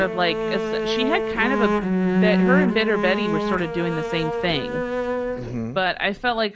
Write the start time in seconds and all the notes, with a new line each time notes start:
0.00 A3
1.38 G#3
1.82 F#3
2.69 G#3
3.59 A#3
4.52 B3